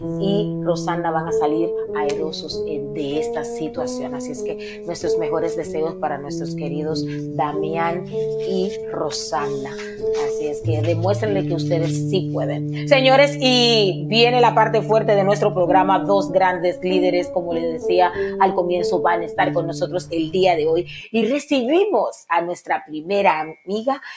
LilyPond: \new Staff \with { instrumentName = "tuba" } { \time 4/4 \tempo 4 = 96 e2 a4 gis8 fis8 | gis4 ais4 b4 gis4 | a4 fis4 e4 d4 | g4 a2 gis4 |
a4 a,4 d2~ | d1~ | d4 d'4 cis'4 d'8 cis'8 | b8 a8 g4 a4 d4 | }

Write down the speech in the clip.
y Rosana van a salir aerosos eh, de esta situación. Así es que nuestros mejores deseos para nuestros queridos Damián y Rosana. Así es que demuéstrenle que ustedes sí pueden. Señores, y viene la parte fuerte de nuestro programa. Dos grandes líderes, como les decía al comienzo, van a estar con nosotros el día de hoy. Y recibimos a nuestra primera amiga